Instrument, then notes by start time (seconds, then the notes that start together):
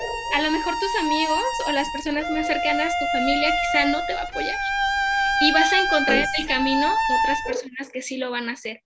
violin
0.00 A#5
2.20 F5
4.31 G5
6.47 A5